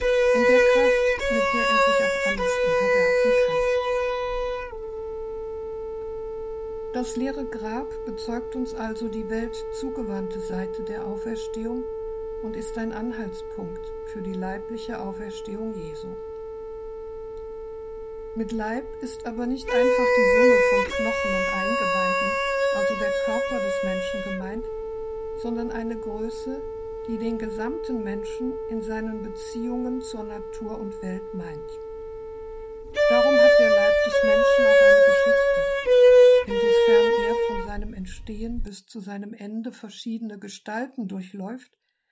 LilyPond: \new Staff \with { instrumentName = "violin" } { \time 4/4 \tempo 4 = 51 b'4 cis''4 b'2 | a'1~ | a'1~ | a'1~ |
a'8. b'4 cis''2~ cis''16~ | cis''8. a'2.~ a'16~ | a'1 | d''4 cis''4. b'8 ais'4 | }